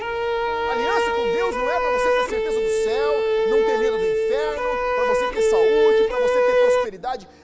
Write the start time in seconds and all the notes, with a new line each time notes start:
0.00 A#4
1.52 B4
2.30 A4
4.56 B4
5.35 A4
6.10 B4